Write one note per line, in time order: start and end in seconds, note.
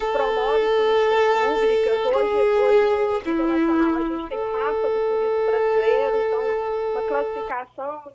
0.00 2.12 A4
2.13 3.20 G#4
3.25 4.30 E4
4.30 7.50 A4